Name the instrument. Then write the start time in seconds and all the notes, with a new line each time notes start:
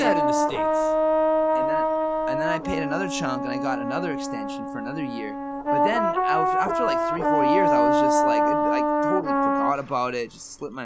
trombone
0.00 D4
0.55 D#4
2.60 C#4
5.65 D4
5.93 E4
6.15 F#4
6.68 E4
7.21 D4
9.23 C#4